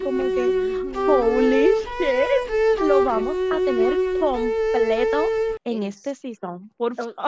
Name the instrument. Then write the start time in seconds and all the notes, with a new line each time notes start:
viola
0.00 F#4
0.94 G4
1.22 A4
1.85 B4
2.47 A4
2.77 G4
3.10 F#4
4.34 A4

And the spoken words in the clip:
como que, holy shit, lo vamos a tener completo en Es- este season, por favor.